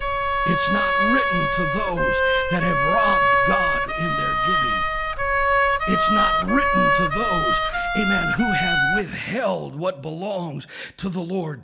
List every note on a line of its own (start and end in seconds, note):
0.00 1.92 C#5
1.96 2.59 C5
2.59 3.87 C#5
3.87 5.16 D#5
5.17 5.79 C#5
5.79 6.44 D#5
6.47 7.10 C#5
7.10 7.72 D#5
7.72 8.36 F5
8.38 9.02 F#5